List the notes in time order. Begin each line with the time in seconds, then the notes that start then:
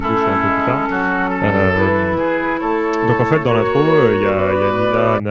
0.00 A3 C#4 E4 A4
0.45 G#3
0.88 F#3 F#4
1.30 A4
1.73 E3 E4 B4
2.18 G#4
2.59 A3 A4 C#5
3.46 A#3 F#4 C#5
4.34 B3 B4 D5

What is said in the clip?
bouche un peu plus tard. Euh, donc en fait dans l'intro, euh, il y, a, il y a Nina, Anna